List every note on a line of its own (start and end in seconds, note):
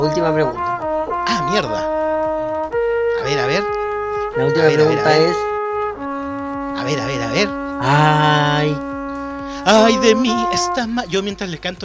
0.00 0.54 D#4
0.54 0.80 F4
0.80 1.07 D#4
1.09 1.63 F4
1.64 2.71 D#4
2.71 3.24 A#4
3.24 4.32 G#4
4.32 4.86 A#4
4.86 5.94 G#4
5.95 9.73 C#4
9.74 10.26 C4
10.26 10.80 F4